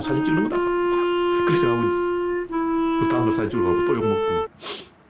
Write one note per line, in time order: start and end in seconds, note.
0.00 0.49 D#4
0.49 2.46 F4
2.49 3.47 E4
3.50 3.98 F4
3.98 4.47 A4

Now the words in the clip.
사진 찍는 거다. 그렇게 생각하고 있어. 그 다음날 사진 찍으러 가고 또 욕 먹고.